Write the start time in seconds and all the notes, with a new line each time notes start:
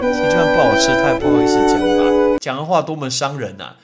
0.00 B3 D4 B4 G5
0.62 C#4 E4
1.20 D4 F#4 A4 F#5
1.78 G#4 B4